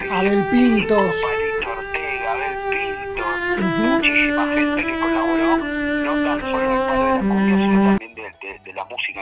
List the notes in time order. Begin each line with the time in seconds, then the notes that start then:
0.00 G4
0.81 A4
1.61 G4
3.18 F4
3.60 E4
4.00 D4
4.81 E4
5.60 D4
6.40 C4
7.20 G3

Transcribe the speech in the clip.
Dice Abel Pintos. Palito Ortega, Abel Pintos, muchísima gente que colaboró, no tan solo del palo de la cumbia, sino también de, de- de la música